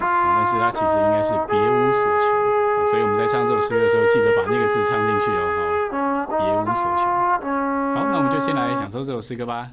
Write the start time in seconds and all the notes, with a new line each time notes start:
0.00 F4
0.74 D#4
1.48 G#4
3.70 A#4
4.45 G#4
5.91 C#4
6.30 D#4
6.66 F4
7.40 C#4